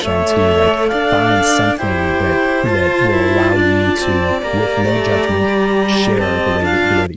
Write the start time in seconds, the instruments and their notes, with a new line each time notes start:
0.00 cello A3, viola A4, violin C#5, clarinet E5
0.87 cello D4, violin D5, clarinet F5
1.77 cello E4, viola G4, violin C5, clarinet G5
2.64 viola F4, cello F4, clarinet A5
3.11 cello E4
3.52 cello D4, violin D5
4.00 cello C4
4.42 cello A#3, viola G4, clarinet A#5
4.85 cello A3
5.28 cello G3
6.18 cello C4, violin D#5, clarinet A5
6.60 cello D4, viola F4, violin F5